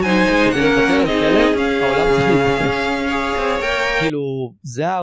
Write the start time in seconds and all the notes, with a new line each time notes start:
0.00 F#3 D#4 C5 G#5
0.29 G#3
0.50 A#3 C#4 F#5
0.57 A#4
1.02 C4 D#4 G#4 D#5
1.54 C#4 F5
2.09 C#3
2.57 C#4
3.07 G#4 C#5
3.37 C4
3.59 A#3 A#4 G5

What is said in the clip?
כדי לוותר על כלב, העולם צריך להתהפך. כאילו, זה